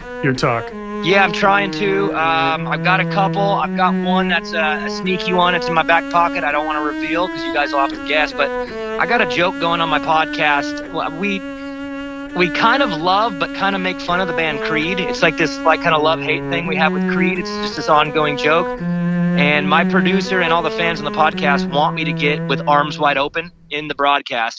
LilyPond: \new Staff \with { instrumentName = "cello" } { \time 4/4 \tempo 4 = 83 b8 ais8 gis4 dis4 cis8 e8~ | e4 fis4 gis4 a8 b8 | cis'4 dis'4 e'8 dis'8 cis'8 b8 | a8 b8 cis'4 d'4 cis'4~ |
cis'4 d'4 cis'4. b8 | a8 b8 cis'4 cis4 fis4 | gis8 ais8 b4 f4 fis4 | b8 a8 gis8 fis8 e2 | }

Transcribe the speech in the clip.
your talk? Yeah, I'm trying to. Um, I've got a couple. I've got one that's a, a sneaky one. It's in my back pocket. I don't want to reveal because you guys will have to guess. But I got a joke going on my podcast. We we kind of love, but kind of make fun of the band Creed. It's like this like kind of love hate thing we have with Creed. It's just this ongoing joke. And my producer and all the fans on the podcast want me to get with arms wide open in the broadcast.